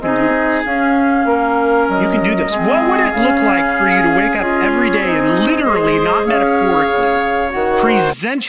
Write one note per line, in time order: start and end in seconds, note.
0.00 0.63 C4
0.00 0.64 D#4
0.00 1.27 G#4
0.00 0.62 D#5
0.64 2.52 C#4
0.64 1.24 C#4
0.64 1.89 F5
1.24 1.87 A#3
1.24 2.51 A#4
1.88 2.49 F#3
1.88 3.12 D#5
2.49 3.11 G#3
2.49 3.14 C4
2.49 5.64 G#4
3.12 4.38 C#3
3.12 4.39 C#4
3.12 4.36 F5
4.36 5.00 C#4
4.36 5.02 F4
4.36 4.67 D#5
4.71 5.03 C#5
5.00 5.62 C4
5.00 5.65 D#4
5.00 6.25 D#5
5.64 6.26 G#3
5.64 7.49 G#4
5.64 6.26 C5
6.25 6.89 C#4
6.25 7.82 C#5
6.25 7.50 F5
6.91 7.54 C#3
7.49 8.13 D#3
7.49 8.11 F#4
7.49 8.13 F#5
7.84 8.13 C5